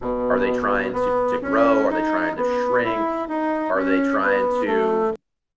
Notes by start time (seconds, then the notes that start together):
0.01 B2
0.92 B3
1.41 C#4
1.89 D#4
2.36 B3
2.83 E4
3.28 D#4
3.74 C#4
4.21 B3
4.65 A3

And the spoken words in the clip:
are they trying to, to grow, are they trying to shrink, are they trying to